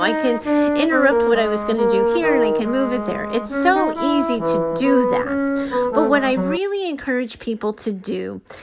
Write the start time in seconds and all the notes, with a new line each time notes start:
0.00 D#4
0.44 D4
0.90 C4
1.09 A#3
1.32 G#3
1.76 A#3
2.20 D#3
2.62 G#3
3.49 C#4
3.74 D#4
3.95 E4
4.38 E3
4.82 B3
5.23 C#4
5.70 B3
5.91 A3
6.10 G#3
6.35 F#3